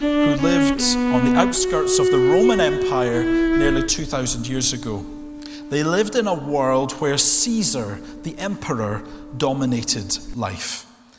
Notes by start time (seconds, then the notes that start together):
0.00 D4
0.38 C#4
0.77 B3
1.53 F#4
3.13 E4
3.90 D4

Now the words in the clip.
who lived on the outskirts of the Roman Empire nearly 2,000 years ago. They lived in a world where Caesar, the emperor, dominated life.